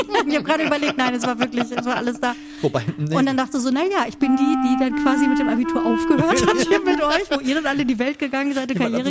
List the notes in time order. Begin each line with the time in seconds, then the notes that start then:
0.00 D4
4.19 C4
4.88 D4
5.61 E4
6.29 F4
6.63 E4
6.82 D4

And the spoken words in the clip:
ich habe gerade überlegt, nein, es war wirklich, es war alles da. Wobei, nee. Und dann dachte so, naja, ich bin die, die dann quasi mit dem Abitur aufgehört hat hier mit euch, wo ihr dann alle in die Welt gegangen seid, eine Karriere